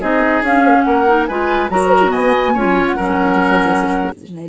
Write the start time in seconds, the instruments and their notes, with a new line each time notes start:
0.00 bassoon C4, clarinet D#4, oboe G#4, flute D#5
0.41 bassoon C#4, clarinet C#4, flute F5
0.81 bassoon A#3, oboe A#4, flute F#5
1.07 clarinet D#4
1.26 bassoon G#3, clarinet F4, oboe B4, flute G#5
1.69 bassoon F#3, clarinet F#4, oboe A#4, flute A#5
2.10 bassoon B3, oboe D#5, flute G#5
2.53 bassoon C#4, clarinet F4, oboe C#5
2.87 flute F#5
2.96 bassoon F#3, clarinet C#4, oboe A#4